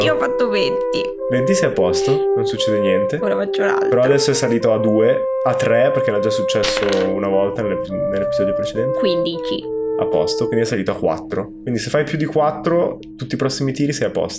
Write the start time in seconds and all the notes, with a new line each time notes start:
0.00 B4
1.18 C5
1.72 G4
2.56 C5
3.17 B4
3.43 G4
4.03 A4
4.31 A#4
4.59 C5
7.30 B4
7.60 C5
7.89 D5
8.74 C5
9.31 B4
9.61 A4